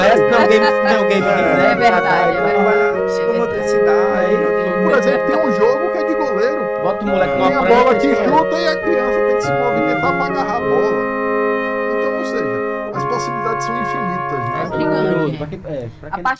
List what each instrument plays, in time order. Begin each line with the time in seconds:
0.00 tuba G#3, trombone G#4, horn C5, trumpet D#5
1.17 tuba C#4, horn C#5, trumpet F5
1.46 tuba C4
1.77 tuba A#3, trombone F#4, trumpet F#5
2.33 tuba G#3, trombone G#4, trumpet F5
2.91 tuba F#3, trombone A#4, trumpet D#5
3.50 tuba G#3, horn C5
3.57 trombone G#4
7.05 tuba C#4, horn C#5, trumpet F5
7.35 tuba C4
7.65 tuba A#3, trombone A#4
7.97 tuba G#3
8.22 tuba F#3, trumpet D#5
8.81 tuba G#3, trombone G#4, horn C5
9.42 tuba C#3, horn C#5, trumpet F5
9.71 tuba D#3
9.99 tuba F3, trombone C#4, horn G#4
10.28 tuba F#3, trumpet D#5
10.56 tuba G#3, trombone C4
12.94 tuba C#3, trombone F4, trumpet C#5
14.68 tuba D#3, trombone D#4, horn F#4, trumpet A#4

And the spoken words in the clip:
é, não é um game, não é um game de, É, né, é de verdade, é trabalhar psicomotricidade. É, né, Por exemplo, tem um jogo que é de goleiro. pô. Bota o moleque É. numa Tem a prancha bola que é. chuta e a criança tem que se movimentar para agarrar a bola. Então, ou seja, as possibilidades são infinitas, É, né? isso é Gigante, maravilhoso. é. Pra quem, é, pra A parte